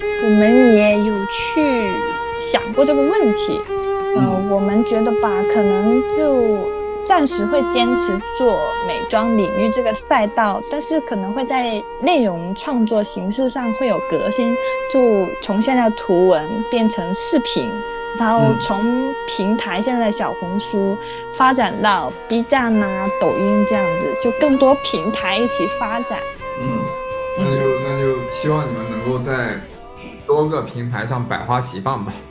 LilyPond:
\new Staff \with { instrumentName = "violin" } { \time 4/4 \tempo 4 = 66 gis'4 ais'2 gis'4 | g'4 gis'2. | f'4 ais'4 c''4 ais'4~ | ais'2. c''4~ |
c''4 ais'2.~ | ais'1~ | ais'4 c''2 cis''4~ | cis''4 c''2. | }